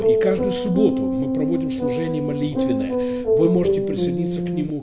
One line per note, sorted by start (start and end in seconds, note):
0.00 0.36 A3
0.37 0.73 B3
0.74 1.79 C4
1.79 2.51 B3
2.54 2.89 C4
2.89 3.24 B3
3.24 3.60 A3
3.62 3.96 G3
3.96 4.68 F3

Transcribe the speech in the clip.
и каждую субботу мы проводим служение молитвенное. Вы можете присоединиться к нему